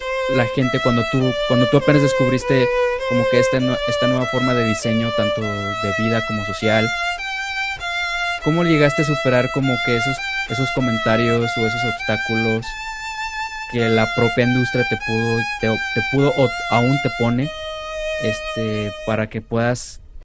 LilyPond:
\new Staff \with { instrumentName = "violin" } { \time 4/4 \tempo 4 = 100 c''4 e''4 d''4 c''4 | b'4 c''4 d''4 e''4 | d''4 e''2 f''4 | g''4 f''4 e''2 |
f''4 g''8 f''8 e''4 f''4 | g''4 a''2 f''4 | g''4 gis''4 g''4 f''4~ | f''4 dis''2. | }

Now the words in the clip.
la gente cuando tú, cuando tú apenas descubriste como que esta, esta nueva forma de diseño, tanto de vida como social, ¿cómo llegaste a superar como que esos, esos comentarios o esos obstáculos que la propia industria te pudo, te, te pudo o aún te pone este, para que puedas